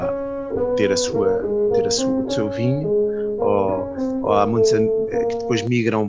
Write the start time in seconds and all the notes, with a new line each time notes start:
0.00 C#4
0.55 B3
1.13 A#3
1.42 G#3
1.70 A#3
1.97 C4
2.27 C#4
2.82 G#3
3.39 A#3
3.67 C#4
3.95 C4
4.25 A#3
4.54 A3
5.12 A#3